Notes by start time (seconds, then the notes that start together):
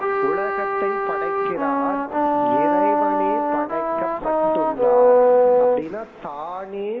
0.00 G4
1.56 C#4
2.12 D4
3.69 E4
4.23 D#4
4.76 B3